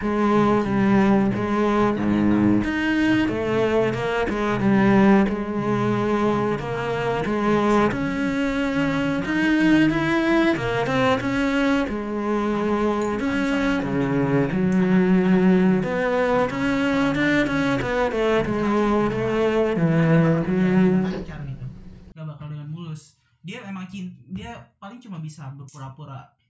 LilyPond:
\new Staff \with { instrumentName = "cello" } { \time 4/4 \tempo 4 = 91 gis4 g4 gis4 gis,4 | dis'4 a4 ais8 gis8 g4 | gis2 ais4 gis4 | cis'2 dis'4 e'4 |
ais8 c'8 cis'4 gis2 | cis'4 cis4 fis2 | b4 cis'4 d'8 cis'8 b8 a8 | gis4 a4 e4 fis4 | }